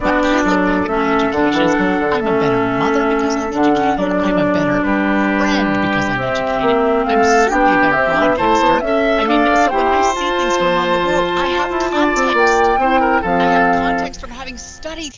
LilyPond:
<<
  \new Staff \with { instrumentName = "flute" } { \time 4/4 \tempo 4 = 136 d''2 e''4 fis''4~ | fis''4 e''2. | fis''4 d''2 b'4~ | b'2 e''2 |
f''4 g''4 e''4 a''4 | e''4 f''4 g''4 a''4~ | a''1 | g''2 f''2 | }
  \new Staff \with { instrumentName = "oboe" } { \time 4/4 fis'8 g'8 a'2.~ | a'1~ | a'2. g'4~ | g'1 |
a'4 g'2 c''4 | e''4 d''4 c''2~ | c''2. d''4~ | d''4 c''8 ais'8 a'2 | }
  \new Staff \with { instrumentName = "clarinet" } { \time 4/4 d'2 cis'4 d'4~ | d'4 cis'2. | d'8 cis'8 d'2.~ | d'2 c'2~ |
c'4 d'4 c'8 d'8 e'4 | a'2 g'4 f'4~ | f'1~ | f'4 e'4 c'2 | }
  \new Staff \with { instrumentName = "bassoon" } { \time 4/4 b4 fis4 a4 d8 e8 | fis8 d8 a2. | d4 fis2 g4~ | g2 c'4 ais4 |
a4 b4 c'8 b8 a8 b8 | cis'4 d'4 e'4 f'4 | f2 f'8 e'8 d'8 c'8 | ais4 c'4 f2 | }
>>